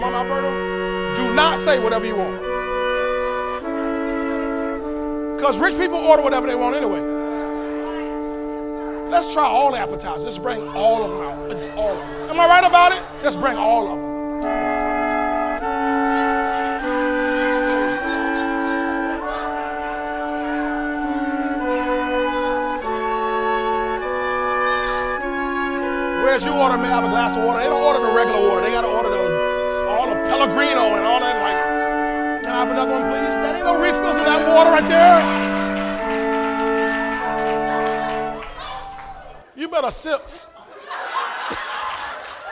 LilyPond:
<<
  \new Staff \with { instrumentName = "flute" } { \time 4/4 \tempo 4 = 50 cis''2 d''4 e''4 | fis''1~ | fis''1 | e''4 fis''4 g''2 |
fis''2~ fis''8 gis''8 a''4 | gis''2 fis''2 | d''4 e''4 fis''4 e''4 | d''4 e''2 fis''4 | }
  \new Staff \with { instrumentName = "oboe" } { \time 4/4 ais'2 b'4 a'4~ | a'1~ | a'1 | gis'4 a'4 b'4 a'4~ |
a'2 b'4 cis''4 | d''4 cis''8 b'8 ais'4 cis''4 | b'4 a'2~ a'8 g'8 | fis'4 b'4 a'2 | }
  \new Staff \with { instrumentName = "clarinet" } { \time 4/4 fis'2. e'4 | d'1~ | d'1 | b4 cis'4 d'4 e'4 |
d'2. fis'4~ | fis'4 f'4 cis'4 fis'4~ | fis'4 e'4 d'4 cis'4 | d'2 cis'4 a4 | }
  \new Staff \with { instrumentName = "bassoon" } { \time 4/4 fis2 b4 cis'4 | d'1 | d2. d'4~ | d'4 cis'4 b4 cis'4 |
d'4. cis'8 b4 a4 | b4 cis'4 fis4 ais4 | b4 cis'4 d'4 a4 | b8 a8 g4 a4 d4 | }
>>